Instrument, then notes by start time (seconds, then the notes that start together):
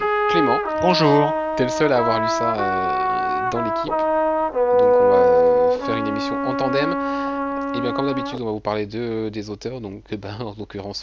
trombone
0.00 G#4
0.65 D#4
1.95 E4
2.58 F#4
3.55 E4
3.89 D#4
4.52 B3
5.79 C#4